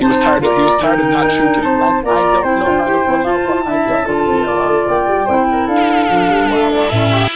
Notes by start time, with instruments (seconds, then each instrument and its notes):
0.00 tuba C4, clarinet D#4, flute C5 A5
0.38 tuba A#3, clarinet F4, flute D5 A#5
0.78 tuba D#3, clarinet D#4, flute A#4 G5
1.23 tuba D#4
1.42 tuba D4
1.61 tuba C4, flute C5 A5
2.03 tuba A#3, clarinet F4, flute D5 A#5
2.42 tuba C4, clarinet E4, flute C5 G5
2.62 tuba D4, clarinet F4
2.85 tuba E4, clarinet G4
3.04 tuba C4, clarinet E4
3.24 clarinet F4, tuba F4, flute A5
3.45 tuba E4
3.65 tuba D4, clarinet E4, flute E5
3.87 tuba C#4
4.05 tuba D4, clarinet F4, flute A4
4.26 tuba C4
4.45 tuba A#3, flute D5
4.66 tuba A3
4.88 tuba A#3, flute G5
5.07 tuba G3
5.25 tuba C4, clarinet E4, flute C5
5.51 flute A#4
5.66 tuba D4, flute A4 F5
6.08 tuba F3, clarinet D4
6.28 tuba G3
6.49 tuba A3, flute E5
6.70 flute D5
6.89 tuba A2, clarinet C#4, flute E5
7.10 flute G4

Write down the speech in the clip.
he was tired of he was tired of not chuking. like I don't know how to pull out, but I don't want to be around when they're pregnant. Wow, wow, wow, wow.